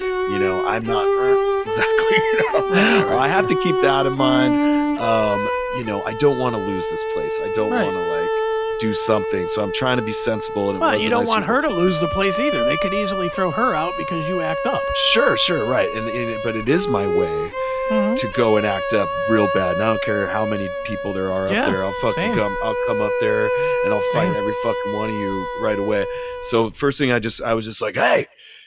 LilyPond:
\new Staff \with { instrumentName = "violin" } { \time 4/4 \tempo 4 = 72 fis'4 g'4 a'4 g'4 | fis'4 d'4 b'4 a'4~ | a'1~ | a'2 d''2 |
cis''1 | gis'4 c''4 cis''2~ | cis''2 b'2~ | b'1 | }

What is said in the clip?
you know, I'm not uh, exactly. You know, Right, right, I have to keep that in mind. Um, you know, I don't want to lose this place. I don't want to like do something. So I'm trying to be sensible. And it Well, you don't nice want her to lose the place either. They could easily throw her out because you act up. Sure, sure, right. And, and but it is my way Mhm. to go and act up real bad. And I don't care how many people there are Yeah, up there. I'll fucking same. come. I'll come up there and I'll fight every fucking one of you right away. So first thing I just I was just like, hey.